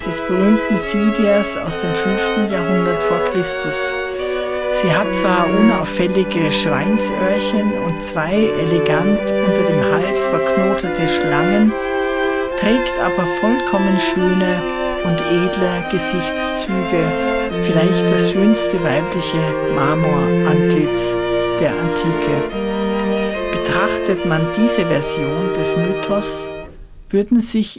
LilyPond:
<<
  \new Staff \with { instrumentName = "violin" } { \time 4/4 \tempo 4 = 72 e''2 fis''4 e''4 | fis''4 d''4 cis''4 b'4~ | b'2 d''2 | e''4 f''4 g''4 a''4~ |
a''2 g''2 | f''4 dis''4 d''8 c''4.~ | c''4 d''4 ais'4 dis''4~ | dis''4 d''4 dis''2 | }
  \new Staff \with { instrumentName = "violin" } { \time 4/4 b'4 cis''4 dis''4 cis''4~ | cis''4. b'4 ais'8 b'4~ | b'2 a'4 b'4 | c''4 b'4 c''2~ |
c''4 d''2 dis''4 | c''4 a'4 ais'2 | a'4 ais'4 f'4 ais'4 | c''4 ais'2. | }
  \new Staff \with { instrumentName = "viola" } { \time 4/4 gis'2 a'4 gis'4 | fis'2 e'4 d'4~ | d'2 fis'4 g'4~ | g'4 f'4 g'4 f'4~ |
f'2. dis'4 | c'4 f'2 g'4 | f'2 d'4 ais4 | f'2 g'2 | }
  \new Staff \with { instrumentName = "cello" } { \time 4/4 e'4 cis'4 c'4 cis'8 b8 | ais4 b4 fis4 g4~ | g2 d4 g4 | c'4 d'4 e'4 f'4~ |
f'8 e'8 d'8 c'8 ais4 c'4 | a4 f4 ais4 dis4 | f4 ais,4 ais8 a8 g4 | a4 ais4 dis2 | }
>>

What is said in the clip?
des berühmten Phidias aus dem 5. Jahrhundert vor Christus. Sie hat zwar unauffällige Schweinsöhrchen und zwei elegant unter dem Hals verknotete Schlangen, trägt aber vollkommen schöne, und edle Gesichtszüge, vielleicht das schönste weibliche Marmorantlitz der Antike. Betrachtet man diese Version des Mythos, würden sich